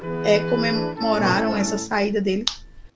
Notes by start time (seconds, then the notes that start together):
0.00 E3 B3 G#4 B4
0.49 E4
0.72 D4
0.95 A2 C#4 E4 A4